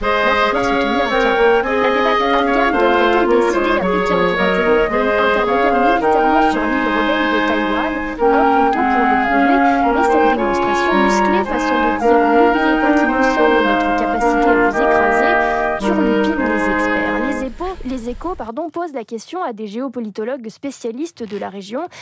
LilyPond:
<<
  \new Staff \with { instrumentName = "flute" } { \time 4/4 \tempo 4 = 110 dis''4 f''4 g''4 gis''4 | f''2 cis''2 | dis''2 f''4 g''4 | gis''2. g''4 |
fis''4 f''4~ f''16 g''8. gis''4 | ais''4 gis''4 f''4 g''4~ | g''4 f''2 dis''4~ | dis''4 ais'4 c''2 | }
  \new Staff \with { instrumentName = "oboe" } { \time 4/4 c''4 cis''2 dis''4~ | dis''8 cis''8 c''4 ais'8 c''8 cis''4~ | cis''4 c''4 cis''8 c''8 ais'4 | c''2. ais'4 |
gis'2 ais'8 c''8 cis''4~ | cis''4 c''4 ais'2 | c''2 ais'8 f'8 g'4~ | g'4 ais'4 gis'2 | }
  \new Staff \with { instrumentName = "clarinet" } { \time 4/4 gis'2 ais'4 gis'4~ | gis'4 f'2 gis'4 | ais'4 gis'2 dis'4~ | dis'2. cis'4 |
c'4 cis'4. dis'8 f'4~ | f'4 dis'4 d'4 dis'4~ | dis'2 d'4 ais4~ | ais4 dis'2. | }
  \new Staff \with { instrumentName = "bassoon" } { \time 4/4 gis4 cis'4 c'8 ais8 c'4 | cis'4 a4 ais8 gis8 fis8 f8 | fis8 dis8 gis4 cis4 dis4 | gis2. ais4 |
gis4 cis'4 ais4 cis4 | g4 gis4 ais4 dis'8 d'8 | c'8 ais8 gis4 ais4 dis4~ | dis4 g4 gis2 | }
>>